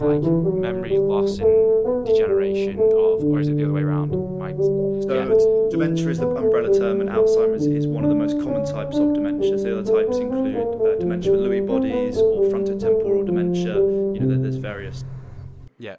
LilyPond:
\new Staff \with { instrumentName = "tuba" } { \time 4/4 \tempo 4 = 131 d8 e8 fis4 g4 a4 | b8 a8 g4 a4 d4~ | d4 fis4 g4. a8~ | a8 e4 b8 a8 g4 a8~ |
a8 d4 d'4 cis'4 d'8~ | d'8 g4 a8 b8 c'8 ais8 a8 | f8 g4 c'8 b8 a8 g4 | a8 g8 f4 g4 c4 | }